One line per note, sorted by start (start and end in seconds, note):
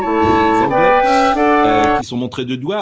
0.00 0.67 A3
0.00 0.69 E4
0.00 0.67 C#5
0.00 0.68 A5
0.67 1.01 B3
0.67 1.35 B4
0.67 1.02 D5
0.67 1.35 G5
1.02 1.33 C#4
1.02 1.36 E5
1.33 2.00 D4
1.33 2.01 A4
1.33 1.67 D5
1.33 2.01 F#5
1.67 2.00 C#5